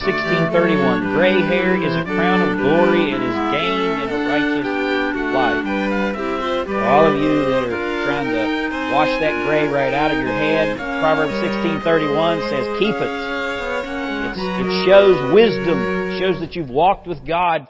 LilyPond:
<<
  \new Staff \with { instrumentName = "oboe" } { \time 4/4 \tempo 4 = 117 d''4 cis''4 b'4. c''8 | d''4 b'4 e''2 | fis''4 g''4 fis''4 g''8 f''8 | e''4 d''4 dis''4 f''4 |
g''4 gis''2 g''4 | gis''4 f''4 dis''2~ | dis''4 f''2 fis''4 | ais''8 dis''4. cis''2 | }
  \new Staff \with { instrumentName = "violin" } { \time 4/4 fis'8 g'8 a'4 g'2 | a'4 g'4 e'4 a'4~ | a'4 g'4 fis'4 b'4 | g'8 c''8 b'4 c''4 ais'4~ |
ais'4 c''4 ais'2 | c''4 cis''2 c''4~ | c''4 cis''2. | b'8 ais'8 b'4 ais'2 | }
  \new Staff \with { instrumentName = "clarinet" } { \time 4/4 a4. d'4. e'4 | d'2~ d'8 b8 cis'4 | d'1 | e'8 f'8 g'2 f'4 |
dis'2 f'4 dis'4~ | dis'4 cis'4 ais'4 gis'4~ | gis'2. cis'4 | fis'1 | }
  \new Staff \with { instrumentName = "cello" } { \time 4/4 d8 e8 fis4 g4 fis8 e8 | fis4 g4 gis4 a4 | d'4 b4 a4 g4 | c'4 g4 c'4 d'4 |
dis'4 c'4 d'4 dis'4 | gis4 ais4 g4 gis4~ | gis4 cis'4. b8 ais8 gis8 | fis4 b4 fis2 | }
>>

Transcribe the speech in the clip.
16:31, "Gray hair is a crown of glory; it is gained in a righteous life." So all of you that are trying to wash that gray right out of your head, Proverbs 16:31 says, "Keep it." It's, it shows wisdom, shows that you've walked with God